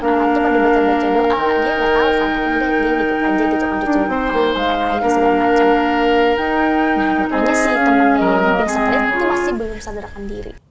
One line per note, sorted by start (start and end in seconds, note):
0.00 1.36 A#3
0.00 1.37 D4
0.00 4.10 A#4
0.00 1.37 F5
1.36 3.18 D#3
1.36 5.01 D#4
1.36 4.55 G5
3.19 3.84 D#4
3.84 4.07 D4
4.08 4.30 C4
4.08 5.01 C5
4.33 4.55 A#3
4.55 5.00 G#3
4.55 6.36 F5
5.01 6.36 A#3
5.01 6.37 D4
5.01 7.29 A#4
6.36 7.27 D#4
6.36 7.74 D#4
6.36 7.27 G5
7.30 7.74 C4
7.30 8.20 G#4
7.30 7.74 D#5
7.74 8.42 C#4
7.74 8.20 C#4
7.74 8.16 F5
8.16 8.63 F#3
8.16 8.65 A#4
8.16 9.07 D#5
8.42 8.52 C4
8.52 8.63 A#3
8.63 9.06 G#3
8.63 9.12 C4
8.63 9.57 G#4
9.06 9.51 C#3
9.06 9.55 C#5
9.12 9.57 F4